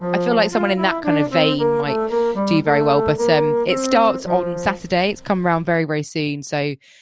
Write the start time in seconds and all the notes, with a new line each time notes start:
0.00 F3
0.51 F4
0.76 E4
1.03 D4
1.30 C4
1.58 A#3
1.85 A3
2.09 A#3
2.34 G3
2.65 A3
3.17 A#3
3.67 C4
4.25 F3